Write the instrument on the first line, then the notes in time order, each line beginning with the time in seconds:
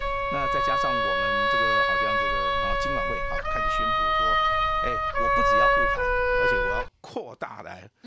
oboe
0.00 C#5
3.43 D#5
5.13 C#5
5.96 B4